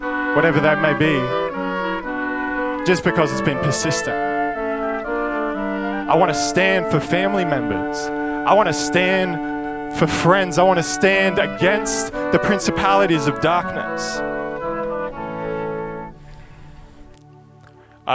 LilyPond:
<<
  \new Staff \with { instrumentName = "flute" } { \time 4/4 \tempo 4 = 119 b'4. cis''8 d''4 cis''4 | b'2 cis''4 d''8 e''8 | f''4 e''4 d''4 e''8 f''16 g''16 | f''4 e''4 f''4 fis''4~ |
fis''1~ | fis''2 e''2 | d''4 cis''8 b'8 cis''2 | b'2 a'2 | }
  \new Staff \with { instrumentName = "oboe" } { \time 4/4 fis'4 g'4 b'4 ais'4 | fis'4. gis'8 a'2~ | a'4. g'8 f'4 ais'4 | a'1~ |
a'1~ | a'4 fis'4 b'4 a'8 g'8 | fis'4 gis'8 fis'8 e'4 fis'4~ | fis'4 e'8 d'8 cis'2 | }
  \new Staff \with { instrumentName = "clarinet" } { \time 4/4 d'4. e'8 fis'8 g'8 cis'8 e'8 | d'2 e'4 a4 | d'4 cis'4 d'2~ | d'4. cis'8 d'2~ |
d'1~ | d'2. cis'4 | d'8 fis'8 e'8 d'8 cis'8 b8 a4~ | a4 gis4 e2 | }
  \new Staff \with { instrumentName = "bassoon" } { \time 4/4 b4 g4 fis8 e8 fis4 | b,4 b4 a8 g8 f8 e8 | d4 a4 ais8 a8 g4 | d4 a4 d2~ |
d1~ | d2 g4 a4 | b4 e4 a8 gis8 fis8 e8 | d4 e4 a,2 | }
>>